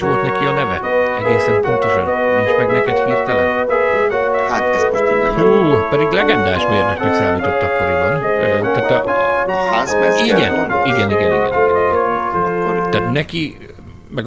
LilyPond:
<<
  \new Staff \with { instrumentName = "trumpet" } { \time 4/4 \tempo 4 = 146 cis''2 dis''4 e''4 | fis''8 e''8 dis''4. e''8 fis''8 e''8 | dis''4 e''4 fis''8 e''8 dis''4 | e''4 cis''2 fis''4 |
gis''4 fis''4 f''2 | dis''4 fis''4 gis''4 ais''4 | gis''4 fis''4 f''4 dis''4 | f''8 dis''8 cis''4 c''2 | }
  \new Staff \with { instrumentName = "horn" } { \time 4/4 ais'2 b'2 | cis''4 b'2 cis''4 | b'2 cis''4 b'4~ | b'4 a'2. |
d''4 dis''4 cis''2 | c''4 cis''2. | c''4 ais'4 gis'8 ais'8 c''4~ | c''4. ais'8 a'2 | }
  \new Staff \with { instrumentName = "trombone" } { \time 4/4 fis'2. gis'4 | fis'2 gis'4 fis'4~ | fis'4 gis'4 fis'2 | e'2. fis'4 |
f'4 a'4 gis'2~ | gis'4 cis'8 dis'8 f'4 fis'8 f'8 | dis'4 cis'8 dis'8 f'8 g'8 gis'8 fis'8 | f'1 | }
  \new Staff \with { instrumentName = "tuba" } { \time 4/4 fis2 b4 ais8 gis8 | ais4 b4 ais8 gis8 ais4 | b4 ais8 gis8 ais4 b8 a8 | gis4 a2 d'8 cis'8 |
b4 c'4 cis'2 | gis4 ais4 cis'4 fis4 | gis4 ais8 c'8 cis'4 gis4 | a4 ais4 f2 | }
>>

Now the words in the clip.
volt neki a neve? Egészen pontosan? Nincs meg neked hirtelen? Hát ezt most így meg nem Hú, mondom. pedig legendás mérnöknek számított akkoriban. Tehát a, a, a Hans Mezgerre gondolsz? Igen, igen, igen, igen, igen. Na, akkor ő. Tehát neki, meg